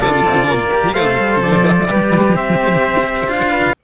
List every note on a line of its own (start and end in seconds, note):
0.00 0.23 D4
0.00 0.69 F4
0.00 0.45 A4
0.00 0.93 D5
0.23 0.47 C4
0.47 0.94 A#3
0.47 0.93 A#4
0.71 0.93 G4
0.93 1.17 A3
0.93 1.87 A4
0.93 1.87 C5
0.93 1.40 F5
1.18 1.40 G3
1.40 1.87 F3
1.40 2.35 D5
1.88 2.33 G3
1.88 3.28 G4
1.88 2.34 B4
2.33 3.26 C4
2.33 3.50 C5
2.33 3.29 E5
3.27 3.73 D4
3.27 3.73 F4
3.27 3.73 F5
3.50 3.73 B4